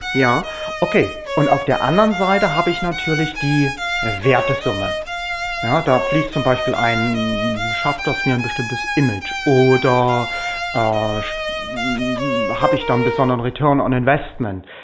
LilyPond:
\new Staff \with { instrumentName = "violin" } { \time 4/4 \tempo 4 = 143 fis''4 dis''2 cis''4 | dis''4 f''2 fis''4 | gis''4 f''4 cis''4 dis''4 | f''2 cis''4 dis''4 |
f''4 dis''4 f''4 g''4 | gis''2 g''2 | f''2 dis''2 | f''8 dis''8 cis''4 c''8 ais'4. | }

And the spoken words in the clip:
Ja, okay. Und auf der anderen Seite habe ich natürlich die Wertesumme. Ja, da fließt zum Beispiel ein, schafft das mir ein bestimmtes Image oder Äh, habe ich dann besonderen Return on Investment?